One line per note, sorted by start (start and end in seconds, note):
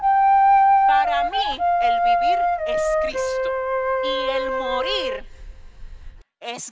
0.00 1.03 G5
1.03 1.29 F5
1.31 1.41 G5
1.41 1.54 G#5
1.58 2.58 F5
2.58 3.10 D#5
3.13 5.22 C5